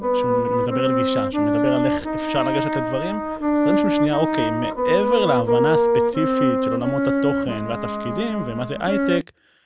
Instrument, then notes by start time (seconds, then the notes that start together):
bassoon
0.00 B3
0.68 C4
1.32 D4
2.04 D#4
3.40 D4
4.10 D#4
4.75 B3
5.45 A#3
6.13 C4
6.80 C#4
7.47 G#3
8.85 C#4